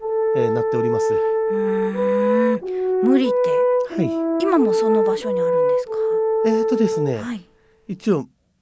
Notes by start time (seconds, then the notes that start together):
0.00 A4
1.94 B4
2.61 F#4
3.23 B4
3.90 E4
4.55 A4
5.21 B4
5.86 A4